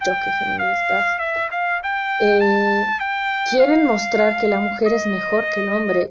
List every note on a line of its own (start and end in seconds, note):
0.00 0.58 G5
0.58 1.18 F5
1.18 1.49 E5
1.51 1.81 F5
1.83 2.40 G5
2.40 3.00 A5
3.00 3.59 G5
3.59 4.80 F5
4.84 6.06 D#5